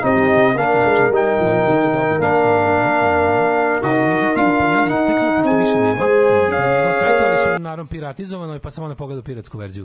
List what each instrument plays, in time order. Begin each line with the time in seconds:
0.00 tuba C4, trombone D#4, horn G4, trumpet D#5
0.55 tuba A#3, trombone D4, horn A#4, trumpet F5
0.84 tuba G#3
1.10 tuba G3, trombone D#4, trumpet G5
1.39 tuba F3
1.64 tuba D#3
2.17 tuba A#3, trombone D4, trumpet F5
3.82 tuba D#4, trombone F#4, trumpet D#5
4.35 tuba D4, trombone F4, trumpet F5
4.88 trombone D#4, tuba D#4, trumpet F#5
5.43 tuba C4, horn G#4, trumpet G#5
5.97 tuba G#3, trombone G#4, horn C5
6.47 tuba C#4, horn C#5, trumpet F5
7.06 tuba A#3